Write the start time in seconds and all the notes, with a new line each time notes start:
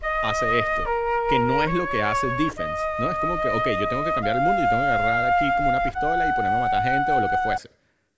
0.02 D#5
0.85 A#4
1.66 C#5
2.56 D#5
4.21 F5
5.93 F#5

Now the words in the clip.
hace esto, que no es lo que hace Defense, ¿no? Es como que, ok, yo tengo que cambiar el mundo, yo tengo que agarrar aquí como una pistola y ponerme a matar gente o lo que fuese.